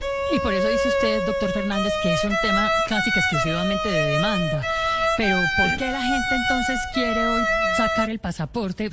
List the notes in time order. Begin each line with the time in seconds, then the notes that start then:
0.01 C#5
1.71 D#5
2.30 E5
2.90 F#5
3.33 E5
3.44 D#5
4.62 E5
5.21 G5
5.79 F#5
6.93 E5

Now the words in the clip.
Y por eso dice usted, doctor Fernández, que es un tema casi que exclusivamente de demanda. Pero ¿por qué la gente entonces quiere hoy sacar el pasaporte?